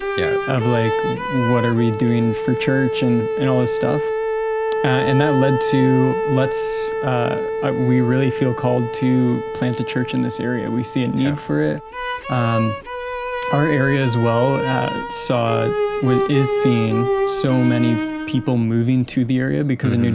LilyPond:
\new Staff \with { instrumentName = "violin" } { \time 4/4 \tempo 4 = 103 g'4 a'4 b'4 a'4~ | a'1~ | a'1~ | a'1~ |
a'1~ | a'8 b'8 cis''4 b'2 | ais'2~ ais'8 gis'4 g'8 | gis'4 g'4 dis'2 | }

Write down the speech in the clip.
yeah, of like what are we doing for church and and all this stuff. Uh, and that led to let's uh, uh, we really feel called to plant a church in this area. We see a need Yeah. for it. Um, our area as well uh, saw is seeing so many people moving to the area because of new Mhm.